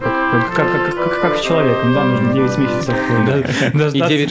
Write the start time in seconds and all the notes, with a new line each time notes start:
0.00 C4 E4 G4 C5
0.46 F3 F4 A4
0.95 E3 B4 D5
1.19 D3
1.40 C3 G4 C5 D#5
1.92 G3 D5
2.34 G2 B4
2.61 F4
2.86 C3 D#4 G4 C5